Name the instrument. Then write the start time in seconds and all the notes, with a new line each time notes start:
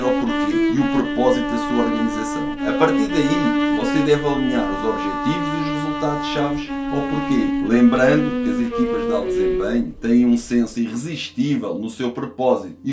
viola
0.00 C#4
0.26 D4
0.50 E4
0.77 C#4
1.03 D4
2.57 C#4
3.09 D4
3.81 C#4
4.10 D4
6.66 C#4
7.71 B3
8.71 A#3
9.22 F#3